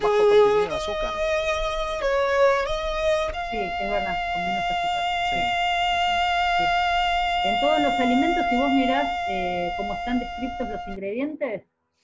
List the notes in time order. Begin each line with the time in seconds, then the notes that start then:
0.00 G#4
0.70 D#5
2.01 C#5
2.65 D#5
3.33 F5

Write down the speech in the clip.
bajo contenido de azúcar. Sí, es verdad, con menos azúcar. Sí, sí, sí. Sí. En todos los alimentos, si vos mirás eh, cómo están descritos los ingredientes,